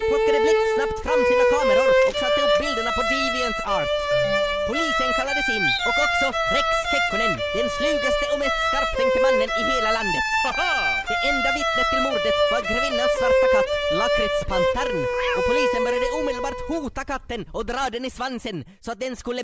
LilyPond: \new Staff \with { instrumentName = "violin" } { \time 4/4 \tempo 4 = 114 a'2 b'4 c''4 | d''4 e''2 d''4~ | d''4 e''4 g''4 f''4 | e''4 f''8 e''8 d''2 |
e''4 c''4 e''4 a''4 | g''4 f''4 e''4 d''4 | e''8 d''8 c''4 d''4. c''8 | b'1 | }